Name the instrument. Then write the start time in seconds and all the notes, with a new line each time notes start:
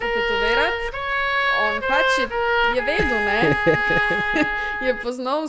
oboe
0.00 A#4
0.92 C#5
1.81 C5
2.29 A#4
2.77 G#4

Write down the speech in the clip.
utetovirati, on pač je, je vedel, ne? je poznal